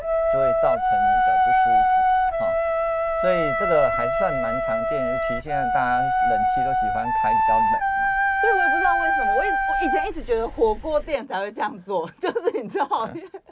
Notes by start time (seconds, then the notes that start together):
0.00 E5
0.76 F#5
2.31 E5
5.47 F#5
7.03 A5
7.79 G5